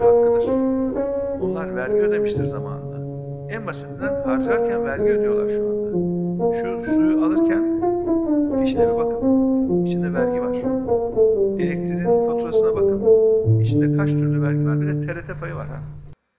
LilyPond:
\new Staff \with { instrumentName = "tuba" } { \time 4/4 \tempo 4 = 127 ais4 c'4 cis'4 fis4 | gis4 cis2.~ | cis8 cis'8 c'8 ais4 gis4.~ | gis8 f4 ais4 dis'4 e'8~ |
e'8 f'8 e'8 d'8 c'8 ais4 c'8~ | c'8 f4 b4 c'8 ais8 a8 | g8 f4 ais4 a8 g8 a8~ | a8 a,8 d2. | }